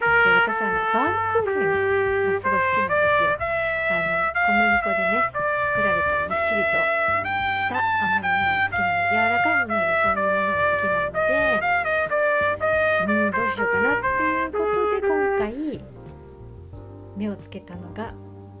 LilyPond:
\new Staff \with { instrumentName = "trumpet" } { \time 4/4 \tempo 4 = 124 ais'4 a'2 g'4~ | g'4 c''4 d''4 e''4~ | e''4 f''4 e''4 d''4~ | d''4 e''2 g''4 |
a''4 g''4 f''2 | e''4 d''2 dis''4 | f''8 dis''8 d''4 dis''4 d''8 c''8 | ais'4 c''4 gis'4 g'4 | }